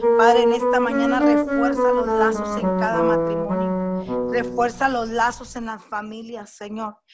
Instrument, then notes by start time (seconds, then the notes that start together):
bassoon
0.00 A#3
0.58 B3
0.88 C#4
1.18 D4
1.45 C#4
1.74 B3
2.05 A3
2.32 G#3
2.61 F#3
2.90 E3
3.47 F#3
4.04 B2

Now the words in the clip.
Padre, en esta mañana refuerza los lazos en cada matrimonio. Refuerza los lazos en las familias, Señor.